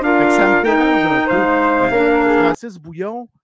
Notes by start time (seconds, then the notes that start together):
0.00 D4 F4 A#4 F5
0.64 D#4 G5
1.25 G#3 C5 F5
1.89 A#3 D4 A#4
2.25 G#4